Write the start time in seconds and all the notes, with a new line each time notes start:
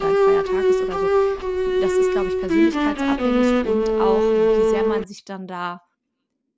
0.00 G4
0.44 F#4
0.91 G4
1.41 F#4
2.49 E4
2.72 D4
2.96 C#4
3.18 B3
3.65 A3